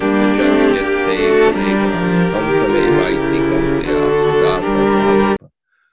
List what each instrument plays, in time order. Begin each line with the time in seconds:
0.00 cello G3, viola A#3, violin D4 G4
0.37 cello A3, viola C4
0.75 cello A#3, viola D4, violin G4
1.14 cello A3, violin F#4 A4
1.53 cello G3, violin G4 A#4
1.93 cello F3
2.31 cello D#3, viola G4
2.67 cello D3, viola F4
3.07 cello C#3, viola E4
3.84 cello D3, viola D4, violin F#4 A4
4.60 cello G3, violin G4 A#4